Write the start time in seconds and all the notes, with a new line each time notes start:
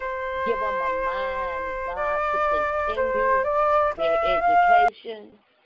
0.00 C5
1.96 D5
2.96 C5
3.44 D5
3.97 E5
4.41 F5